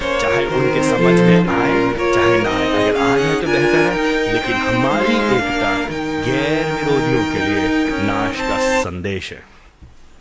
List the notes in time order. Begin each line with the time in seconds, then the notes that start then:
0.00 A#3 C#4 C5 C#5
0.24 F4 A#4
0.49 D#3 F#4 C5
0.76 C4
0.98 F3 F4 A4
1.23 D#4
1.44 A#2 C#4 F4 A#4
1.96 A#3 F4 A#4 C#5
2.44 C4 D#4 D#5
2.71 G#4
2.92 C#4 F5
3.17 D#4 F#5
3.43 D4 F4 A#4 G#5
3.90 D#4 G5
4.41 C4 C5
4.90 G#3 F5
5.39 A#3 D4 A#4
5.89 D#3 D#4 G5
7.38 D#4
7.90 C#4
8.34 C4 C5 A5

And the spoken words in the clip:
चाहे उनके समझ में आए, चाहे ना आए। अगर आ जाए तो बेहतर है, लेकिन हमारी एकता गैर विरोधियों के लिए नाश का संदेश है।